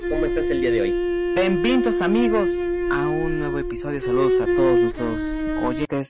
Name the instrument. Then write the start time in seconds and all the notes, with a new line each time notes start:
viola
0.00 F4
4.00 F#4
4.44 F4
4.96 D#4